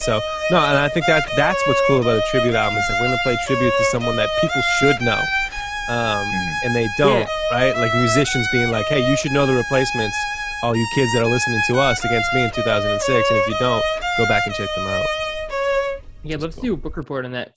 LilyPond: \new Staff \with { instrumentName = "violin" } { \time 4/4 \tempo 4 = 120 dis''2 f''8 dis''8 cis''4 | dis''4 f''2 cis''4 | dis''4 f''4 g''4 gis''4~ | gis''2~ gis''8 dis''4 e''8~ |
e''8 fis''4 dis''4 gis''4.~ | gis''4. ais''4 gis''4 fis''8 | f''4 dis''4 cis''4 dis''4 | f''4 dis''2 cis''4 | }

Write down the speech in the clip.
So no, and I think that that's what's cool about a tribute album is like we're gonna play tribute to someone that people should know. Um, Mhm. and they don't, Yeah. right? Like musicians being like, "Hey, you should know the replacements." All you kids that are listening to us against me in 2006, and if you don't, go back and check them out. Yeah, is let's cool. do a book report on that.